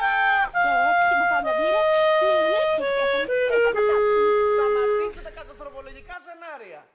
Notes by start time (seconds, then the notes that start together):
0.00 G5
0.53 F5
1.43 D#5
2.79 C#5
3.28 B4
3.50 A#4
3.73 G#4